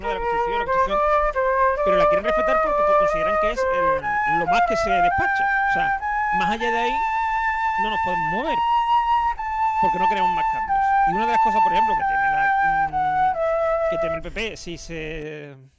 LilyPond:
\new Staff \with { instrumentName = "flute" } { \time 4/4 \tempo 4 = 135 ais'4. c''8 d''4 c''4 | d''4 dis''4 d''4 dis''4 | c''4 gis''4 f''8 e''8 f''8 g''8~ | g''4. gis''4~ gis''16 a''4~ a''16~ |
a''2. ais''4~ | ais''4 a''2. | g''4 a''2 g''4~ | g''4 fis''4 e''2 | }